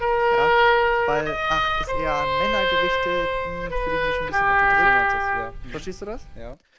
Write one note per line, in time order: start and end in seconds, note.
0.00 1.22 A#4
1.25 1.86 D#5
1.87 3.70 C5
3.70 4.31 B4
4.31 5.54 G4